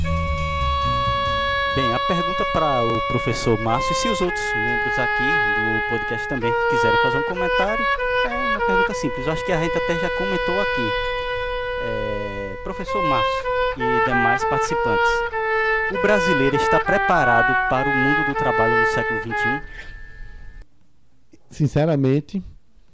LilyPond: \new Staff \with { instrumentName = "oboe" } { \time 4/4 \tempo 4 = 98 cis''1~ | cis''2 c''4 gis'4~ | gis'2~ gis'8 ais'4. | b'8 cis''8 b'8 cis''8 ais'8 b'4.~ |
b'1~ | b'4 c''4 b'8 a'8 g'8 a'8 | ais'4 a'4 b'4 a'8 g'8 | fis'4 gis'4 a'4. gis'8 | }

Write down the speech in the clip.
Bem, a pergunta para o professor Márcio, e se os outros membros aqui do podcast também quiserem fazer um comentário, é uma pergunta simples. Eu acho que a gente até já comentou aqui. É, professor Márcio e demais participantes, o brasileiro está preparado para o mundo do trabalho no século XXI? Sinceramente,